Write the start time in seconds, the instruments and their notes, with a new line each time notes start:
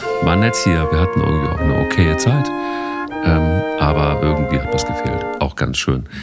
0.00 tuba A3, trombone F4, horn C5, trumpet F5
0.76 tuba A#3, horn A#4, trumpet C#5
1.56 tuba C4, trombone D#4, horn G#4, trumpet D#5
1.94 horn G4
2.29 tuba D4, horn F4, trombone F4, trumpet G#5
3.10 trombone D#4, tuba D#4, horn A#4, trumpet G5
3.84 tuba G#3, horn C5, trumpet F5
4.23 trombone D4
4.44 trombone C4
4.64 tuba A#3, trombone D4, horn A#4
5.01 horn G#4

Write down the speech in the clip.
war nett hier, wir hatten irgendwie auch eine okaye Zeit, ähm, aber irgendwie hat was gefehlt. Auch ganz schön.